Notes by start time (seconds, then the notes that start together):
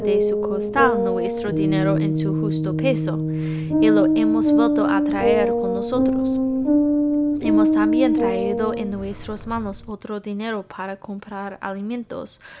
0.00 G#3
0.76 A#3
1.47 D#3
3.69 D#4
4.44 D4
5.20 A#3
5.95 C4
6.64 D4
7.43 D#4
8.17 A#3